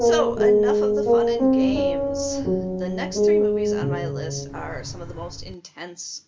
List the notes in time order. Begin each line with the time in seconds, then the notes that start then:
0.00 A#3
0.37 G#3
1.06 A#3
1.39 C4
1.74 C#4
2.45 F#3
3.15 G#3
3.81 C#3